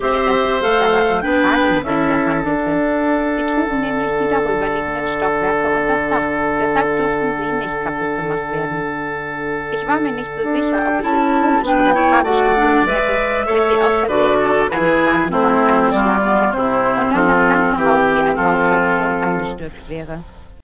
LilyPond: <<
  \new Staff \with { instrumentName = "flute" } { \time 4/4 \tempo 4 = 98 e''4 f''4 g''4 e''4 | fis''1~ | fis''1~ | fis''1~ |
fis''4. g''8 a''4 g''4 | fis''4 e''2 d''4 | b'4 c''4 d''4 c''4 | a'4 g'4 a'2 | }
  \new Staff \with { instrumentName = "oboe" } { \time 4/4 c''2 b'4 a'4~ | a'1~ | a'1~ | a'1~ |
a'2. b'8 cis''8 | d''2 cis''4 b'8 a'8 | gis'4 e'4 f'4 e'4 | f'4 g'4 f'2 | }
  \new Staff \with { instrumentName = "clarinet" } { \time 4/4 g'4 a'4 d'4 e'4 | d'1~ | d'1~ | d'1~ |
d'2 e'4 d'8 e'8 | fis'8 d'8 b'4 a'4 fis'4 | e'4 c'4. b8 c'4~ | c'1 | }
  \new Staff \with { instrumentName = "bassoon" } { \time 4/4 c'4 a4 b4 cis'4 | d'2 d2~ | d1~ | d1~ |
d4 d'4 cis'4 b4 | a4 gis4 a4 d4 | e4 a4 g4 c4 | f4 e4 f2 | }
>>